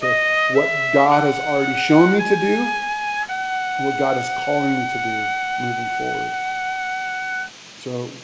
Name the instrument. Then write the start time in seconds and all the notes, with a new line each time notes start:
trumpet
0.01 D#5
0.54 E5
1.11 F#5
2.18 G#5
3.28 F#5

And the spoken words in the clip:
to what God has already shown me to do and what God is calling me to do moving forward. So,